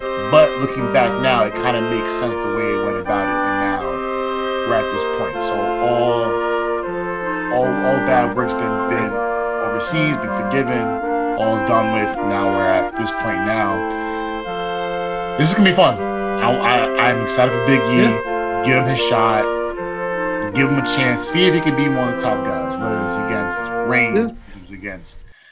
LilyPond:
<<
  \new Staff \with { instrumentName = "flute" } { \time 4/4 \tempo 4 = 79 dis''2. d''4 | g''4 dis''2 f''4 | d''4 c''4 ais'4 c''4 | d''4 c''4 f''4 g''4 |
f''4 g''2 f''4~ | f''2 e''2 | f''4 d''4 c''4 ais'4~ | ais'4 c''4 a'4 ais'4 | }
  \new Staff \with { instrumentName = "oboe" } { \time 4/4 c''4 ais'4 c''4 ais'4 | d''4 c''2. | ais'4 a'4 g'4 f'4~ | f'2. c''4 |
ais'4 g'4 c''2~ | c''4 b'4 c''2~ | c''4 ais'4 a'4 f'4 | g'2 f'2 | }
  \new Staff \with { instrumentName = "clarinet" } { \time 4/4 g'2 f'2 | d'4 g'2 f'4~ | f'4. dis'8 d'4 c'4 | ais4 a8 ais8 c'8 d'8 e'4 |
f'4 e'2 a'4~ | a'4 g'2. | f'2~ f'8 dis'8 d'4 | dis'4 c'2 ais4 | }
  \new Staff \with { instrumentName = "bassoon" } { \time 4/4 c'4 g4 a4 ais4 | b4 c'4. ais8 a4 | ais4 f4 g4 a4 | ais4 f8 g8 a8 ais8 c'4 |
d'4 e'4 a4 f4~ | f4 g4 c'4 ais4 | a4 ais4 f4 ais,4 | dis4 e4 f4 ais,4 | }
>>